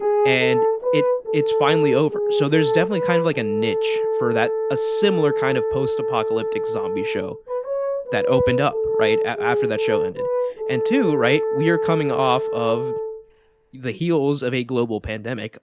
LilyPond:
\new Staff \with { instrumentName = "horn" } { \time 4/4 \tempo 4 = 145 gis'4 a'4 b'4 a'4~ | a'4 gis'4 a'4 b'4 | a'1~ | a'1~ |
a'2 b'8 cis''4 b'8~ | b'4 a'4. gis'4 a'8~ | a'8 b'4 a'2~ a'8~ | a'1 | }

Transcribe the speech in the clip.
And it it's finally over. So there's definitely kind of like a niche for that a similar kind of post-apocalyptic zombie show that opened up, right? A- after that show ended. And two, right? We are coming off of the heels of a global pandemic.